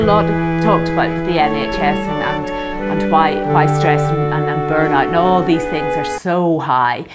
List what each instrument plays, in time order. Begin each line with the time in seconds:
0.00 double bass E3, viola E4, flute G#4, clarinet B4
1.36 double bass A3, flute A4, clarinet C#5
1.74 double bass G3
2.05 double bass F#3, viola D4, clarinet D5
2.41 clarinet C#5
2.77 double bass G3, clarinet B4
3.12 flute G4
3.45 double bass D3, clarinet A4
4.15 flute F#4
4.81 double bass D4
5.19 double bass C4
5.51 double bass B3, flute G#4, clarinet B4